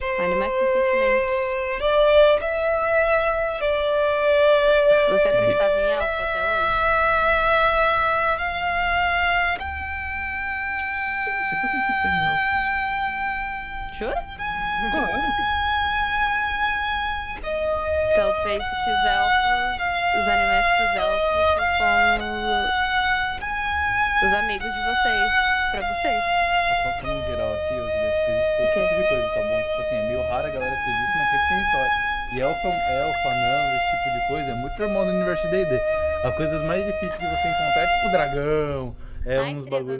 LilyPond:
\new Staff \with { instrumentName = "violin" } { \time 4/4 \tempo 4 = 50 c''4. d''8 e''4 d''4~ | d''4 e''2 f''4 | g''1 | gis''2~ gis''8 dis''4 fis''8~ |
fis''8 f''4 dis''8 f''8 fis''4 gis''8~ | gis''8 fis''4 f''4 dis''4.~ | dis''4. gis''4. f''4~ | f''4 dis''2 f''4 | }